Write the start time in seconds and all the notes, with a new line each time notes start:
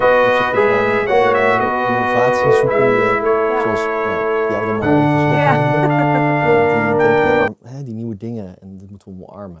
0.00 B3 F#4 B4 D#5
0.53 G#3 G#4 E5
1.05 A#3 F#4 C#5 F#5
1.33 E5
1.59 B3 B4 D#5
2.43 A3
2.66 G#3 E4 E5
3.21 A3 A4 C#5
4.81 D3 D4 F#5
5.89 F5
6.42 A#3 A#4
6.98 G5
7.24 B3